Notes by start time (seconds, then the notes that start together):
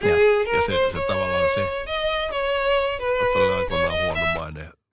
0.01 G#4
0.45 A#4
0.69 C5
0.94 C#5
1.86 D#5
2.31 C#5
2.99 B4
3.69 C#5
3.89 D#5
4.15 E5